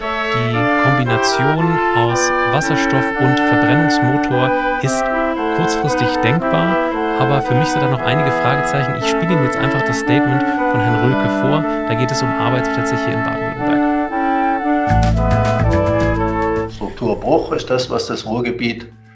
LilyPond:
<<
  \new Staff \with { instrumentName = "flute" } { \time 4/4 \tempo 4 = 115 e''4 f''4 g''4 a''4 | g''2 fis''2~ | fis''16 g''4 e''4 fis''4.~ fis''16~ | fis''16 e''4 fis''2 e''8.~ |
e''2.~ e''16 fis''8.~ | fis''4~ fis''16 e''2~ e''8.~ | e''2 fis''4 g''4 | fis''4 e''4 d''4 cis''4 | }
  \new Staff \with { instrumentName = "oboe" } { \time 4/4 cis''4 d''4 c''8 ais'8 a'4 | d''4 a'2.~ | a'16 b'4 g'4 c''4 b'8 a'16~ | a'16 g'4 c''4 b'4 gis'8.~ |
gis'4~ gis'16 a'2~ a'8.~ | a'16 b'2 a'4.~ a'16~ | a'1~ | a'4 b'4 a'8 gis'8 a'4 | }
  \new Staff \with { instrumentName = "clarinet" } { \time 4/4 a'2 g'4 f'4~ | f'4 e'4 d'2~ | d'4~ d'16 c'8 e'4. dis'8.~ | dis'16 e'2 dis'4 b8.~ |
b4~ b16 cis'8 d'8 e'8 cis'8 d'8.~ | d'2.~ d'16 cis'8.~ | cis'2 d'4 e'4 | d'4 b4 e'2 | }
  \new Staff \with { instrumentName = "bassoon" } { \time 4/4 a4 d'4 e'4 f'4 | b4 cis'4 d'2~ | d'16 b4 c'4 a4 b8.~ | b16 c'8 b8 a4 b4 e8.~ |
e4~ e16 a8 b8 cis'8 a8 d'8 cis'16~ | cis'16 b8 a8 g4 a4.~ a16~ | a2 d'4 cis'4 | d'4 gis4 e4 a4 | }
>>